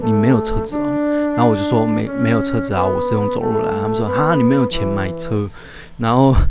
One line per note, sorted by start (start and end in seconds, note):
0.00 0.67 A3
0.70 2.04 D4
2.04 2.71 C#4
2.73 3.39 B3
3.39 4.04 A3
4.04 4.70 B3
4.70 5.36 E3